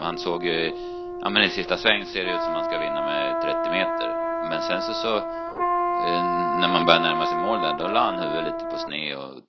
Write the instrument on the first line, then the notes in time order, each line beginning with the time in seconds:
trombone
0.00 F4
2.22 E4
5.57 F4
7.79 E4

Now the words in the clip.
Han såg ju, ja men i sista sväng ser det ut som han ska vinna med 30 meter. Men sen så så, eh, när man började närma sig mål där, då la han huvudet lite på sned och